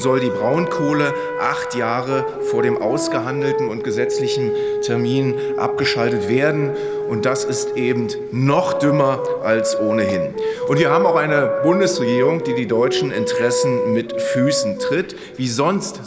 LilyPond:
\new Staff \with { instrumentName = "horn" } { \time 4/4 \tempo 4 = 128 b'1~ | b'8 a'8 gis'4 e'4 a'4 | gis'1~ | gis'1~ |
gis'2 cis''4. b'8 | cis''2 a'8 b'4. | cis''4. b'4 ais'8 fis'4 | b'2 cis''4. b'8 | }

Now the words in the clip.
soll die Braunkohle acht Jahre vor dem ausgehandelten und gesetzlichen Termin abgeschaltet werden. Und das ist eben noch dümmer als ohnehin. Und wir haben auch eine Bundesregierung, die die deutschen Interessen mit Füßen tritt. Wie sonst